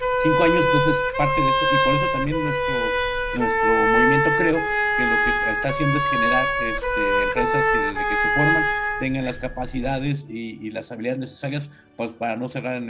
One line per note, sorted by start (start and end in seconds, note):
0.00 1.13 B4
1.13 2.26 C5
2.31 3.39 B4
3.39 4.52 A4
4.53 5.67 G#4
5.68 6.81 C#5
6.81 7.35 B4
7.35 7.91 A4
7.95 9.08 G#4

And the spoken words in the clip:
cinco, años, entonces parte de eso, y por eso también nuestro, nuestro movimiento creo que lo que está haciendo es generar este, empresas que desde que se forman tengan las capacidades y, y, las habilidades necesarias pues, para no cerrar en